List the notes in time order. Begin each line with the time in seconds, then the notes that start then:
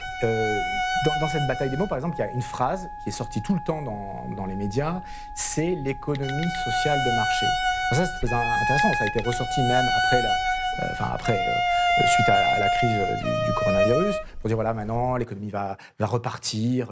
0.00 F#5
1.99 G#5
6.23 F#5
8.26 G#5
9.24 F#5
11.23 F5
13.23 D#5